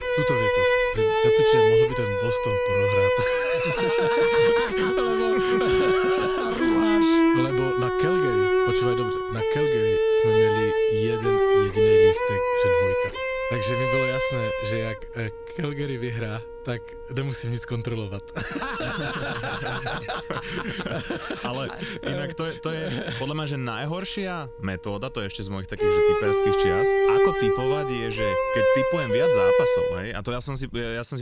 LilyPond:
\new Staff \with { instrumentName = "violin" } { \time 4/4 \tempo 4 = 64 b'4 a'4 b'2 | ais'4 fis'2 e'4 | fis'2 a'2 | g'8 a'8 b'4 c''2 |
ais'1~ | ais'1~ | ais'2.~ ais'8 gis'8 | g'2 c''4 b'4 | }